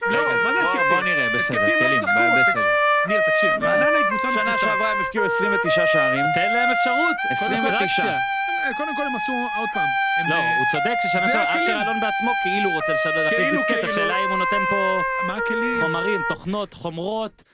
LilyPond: \new Staff \with { instrumentName = "trumpet" } { \time 4/4 \tempo 4 = 117 ais'4. c''8 d''4 dis''4 | f''4 d''4 dis''4 d''4 | c''2 ais'4 dis''4 | f''2 g''2~ |
g''4 gis''2 g''4 | gis''4 f''2 g''4~ | g''4 dis''2 d''8 c''8~ | c''2 ais'2 | }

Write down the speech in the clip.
לא, רגע, מה זה התקפי? בוא נראה, בסדר, לא כלים. בסדר. ניר, תקשיב? רעננה היא קבוצה נחותה. שנה שעברה הם הבקיעו 29 שערים. תן להם אפשרות. 29. הם- קודם כל הם עשו, עוד פעם, הם... לא, אה, הוא צודק ששנה שעברה. אשר אלון בעצמו כאילו רוצה לשנות להחליף כאילו, דיסקט, כאילו. השאלה אם הוא נותן פה? חומרים, תוכנות, חומרות.